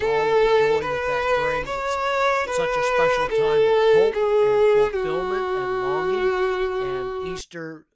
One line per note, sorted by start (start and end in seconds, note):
0.00 0.81 A4
0.81 1.63 B4
1.66 2.47 C#5
2.47 3.29 B4
3.30 4.12 A4
4.14 4.93 G#4
4.93 7.39 F#4